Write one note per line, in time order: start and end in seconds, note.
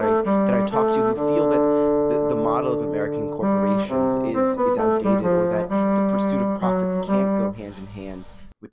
0.00 0.23 A3
0.25 0.70 G3
0.70 1.14 A3
1.14 3.40 D3
3.40 3.86 G3
3.87 4.33 C3
4.33 4.55 C4
4.55 4.76 B3
4.76 4.99 A3
5.04 5.21 G3
5.21 5.67 F3
5.69 6.60 G3
6.61 7.06 F#3
7.06 7.52 G3